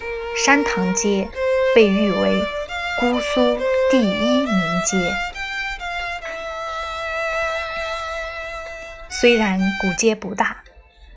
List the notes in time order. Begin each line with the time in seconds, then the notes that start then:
0.00 A#4
1.35 C5
1.78 D5
2.68 F5
3.13 D5
3.59 C5
4.02 D5
4.46 E5
4.88 F5
5.34 G5
5.79 F5
6.21 E5
9.09 F#5
9.59 G5